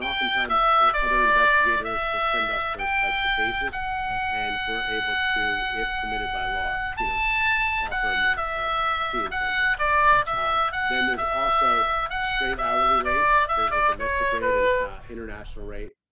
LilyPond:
\new Staff \with { instrumentName = "oboe" } { \time 4/4 \tempo 4 = 129 g''4 e''4 d''2 | e''2 g''2 | fis''1~ | fis''2. a''4~ |
a''4 fis''4 e''2 | fis''4 d''4 e''4 fis''4 | e''2 fis''4 e''4 | d''4 e''8 d''8 cis''4 b'4 | }